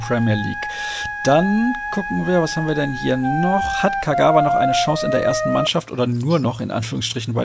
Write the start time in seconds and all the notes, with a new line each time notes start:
0.00 G#5
3.22 G5
4.07 F5
4.86 D#5